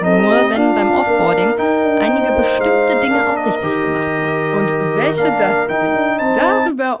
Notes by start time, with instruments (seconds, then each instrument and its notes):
0.00 tuba C4, trombone D#4, horn A4, trumpet D#5
0.26 horn G4
0.54 tuba D4, trombone D4, horn F4, trumpet F5
1.06 tuba A#3, horn A#4
1.56 trombone D#4, tuba D#4, trumpet G5
1.83 tuba D4
2.06 tuba C4, horn C5
2.34 tuba A#3
2.58 tuba G#3, trumpet F5
3.08 tuba A#3, trombone D4, horn A#4
3.36 trumpet D#5
3.61 tuba D#3, trombone G4
5.16 tuba A#3, trombone D4, trumpet F5
5.68 trombone D#4, tuba D#4, trumpet G5
5.95 tuba D4
6.17 tuba C4, horn C5, trumpet A5